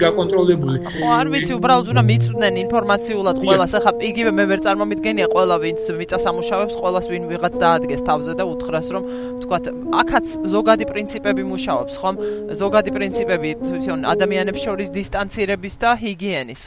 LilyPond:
\new Staff \with { instrumentName = "tuba" } { \time 4/4 \tempo 4 = 128 gis8 g8 f4 dis4 f4 | ais,4 ais2 c'4 | ais4 dis'2 a4~ | a4 ais2. |
b1~ | b4 e'4 dis'4 cis'4 | c'4 cis'4 gis4 cis'8 c'8 | ais4 c'4 gis4 cis'4 | }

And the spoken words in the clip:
გაკონტროლებული. ხო, არ ვიცი, უბრალოდ უნდა მიწვდნენ ინფორმაციულად ყველას, ახლა იგივე მე ვერ წარმომიდგენია ყველა ვინც მიწასამუშავებს, ყველას ვინ ვიღაც დაადგეს თავზე და უთხრას რომ თქვათ, აქაც ზოგადი პრინციპები მუშაობს, ხომ? ზოგადი პრინციპები თვითონ ადამიანებს შორის დისტანცირების და ჰიგიენის,